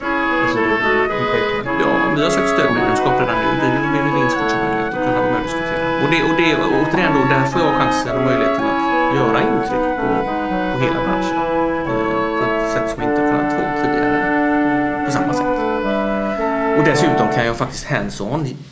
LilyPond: <<
  \new Staff \with { instrumentName = "flute" } { \time 4/4 \tempo 4 = 110 cis''4. dis''4. cis''4 | e''4 fis''4 gis''2 | fis''2 gis''2~ | gis''8. a''4 gis''4 e''4 gis''16~ |
gis''8. fis''2. gis''16~ | gis''4.~ gis''16 cis''4 e''4 fis''16~ | fis''1~ | fis''4 e''2 fis''4 | }
  \new Staff \with { instrumentName = "oboe" } { \time 4/4 gis'4 a'4 b'4 gis'4 | cis''4. b'4. cis''4~ | cis''4 b'2.~ | b'8. cis''4 dis''4 cis''4~ cis''16~ |
cis''4.~ cis''16 b'2~ b'16~ | b'4.~ b'16 cis''2 a'16~ | a'1 | b'2 a'2 | }
  \new Staff \with { instrumentName = "clarinet" } { \time 4/4 e'4. fis'8 gis'4 e'4 | gis'4 fis'4 e'2~ | e'4 dis'4 e'2~ | e'4.~ e'16 dis'4 gis'4 e'16~ |
e'4.~ e'16 dis'8 cis'8 dis'4 e'16~ | e'2.~ e'8. d'16~ | d'1~ | d'2 cis'4 a4 | }
  \new Staff \with { instrumentName = "bassoon" } { \time 4/4 cis'8 b8 a4 gis4 cis4 | cis'4 dis'4 e'8 dis'8 cis'8 b8 | a4 b4 e4.~ e16 e'16~ | e'16 dis'8 cis'4 c'4 cis'4~ cis'16~ |
cis'16 b8 a4 b8 a8 gis8 fis8 e16~ | e16 fis8 e4 a2 d16~ | d2 d'4. cis'8 | b8 a8 g4 a4 d4 | }
>>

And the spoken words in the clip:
Alltså det är väl en självklarhet? Ja, vi har sökt stödmedlemskap redan nu. Vi vill, vi vill in så fort som möjligt och kunna vara med och diskutera. Och, det, och, det, och återigen då, där får jag chansen och möjligheten att göra intryck på, på hela branschen. Eh, på ett sätt som jag inte har kunnat få tidigare eh, på samma sätt. Och dessutom kan jag faktiskt hands-on